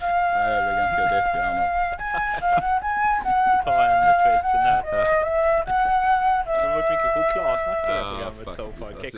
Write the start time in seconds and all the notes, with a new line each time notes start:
0.00 F5
1.98 G#5
2.41 F5
2.60 F#5
2.81 G#5
3.23 F#5
3.64 F5
4.41 F#5
4.83 D#5
5.23 E5
5.64 F#5
6.45 E5